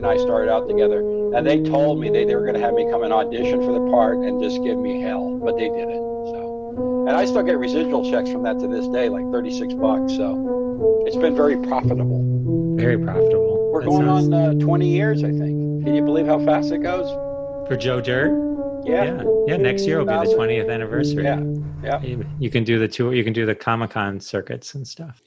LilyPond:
\new Staff \with { instrumentName = "tuba" } { \time 4/4 \tempo 4 = 89 b4 gis4 dis4 gis4 | ais4 b2. | ais2 b2~ | b2~ b8 c'4 b8 |
a8 b4 b,4 e4 a8~ | a8 d2. d'8~ | d'4 cis'2 d'8 cis'8 | b8 a8 g4 a4 d4 | }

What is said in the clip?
and I started out together. And they told me they, they were going to have me come and audition for the part and just give me hell, but they didn't. So, and I still get residual checks from that to this day, like thirty six bucks. So, it's been very profitable. Very profitable. We're that going sounds... on uh, twenty years, I think. Can you believe how fast it goes? For Joe Dirt? Yeah. Yeah. Yeah. Next year will be the 20th anniversary. Yeah. Yeah. You can do the tour, you can do the Comic Con circuits and stuff.